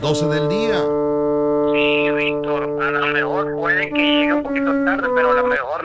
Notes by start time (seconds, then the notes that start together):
0.00 D3
3.89 D4
4.43 C#4
5.01 B3